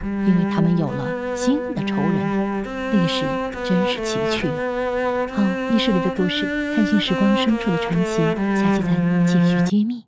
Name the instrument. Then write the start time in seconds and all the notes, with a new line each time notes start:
cello
0.02 G3
0.88 B3
1.76 G3
2.64 C4
3.53 B3
3.95 A3
4.41 B3
5.28 C4
6.17 D4
7.06 C4
7.48 A#3
7.94 A3
8.37 G3
8.82 F3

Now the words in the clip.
因为他们有了新的仇人。历史真是奇趣啊！好，密室里的故事，探寻时光深处的传奇，下期咱继续揭秘。